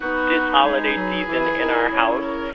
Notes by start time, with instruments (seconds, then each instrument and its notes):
0.00 bassoon B3, clarinet D#4, oboe F#4, flute B4
0.63 bassoon G#3, oboe G#4
0.95 bassoon F#3
1.26 bassoon E3, clarinet E4
1.57 bassoon D#3
1.89 bassoon C#3, flute C#5
2.21 oboe A#4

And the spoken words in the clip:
this holiday season in our house.